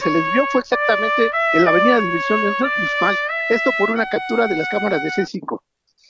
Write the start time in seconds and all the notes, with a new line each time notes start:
0.00 C#5
0.71 D5
1.32 E5
1.65 D5
1.98 C#5
2.63 D5
3.28 E5
3.95 F#5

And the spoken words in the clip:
se les vio fue exactamente en la avenida División León Esto por una captura de las cámaras de C5.